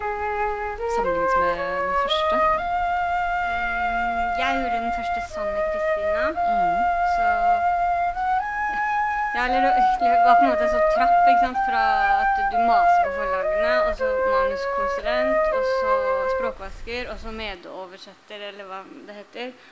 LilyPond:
\new Staff \with { instrumentName = "flute" } { \time 4/4 \tempo 4 = 116 gis'4. ais'8 c''4 cis''4 | dis''4 f''2.~ | f''2~ f''16 dis''4.~ dis''16~ | dis''16 f''2.~ f''8 fis''16~ |
fis''16 gis''2 fis''4 f''8.~ | f''16 dis''4 f''4 g''4.~ g''16~ | g''16 f''4 cis''8. dis''4 c''4 | cis''4 dis''4 c''2 | }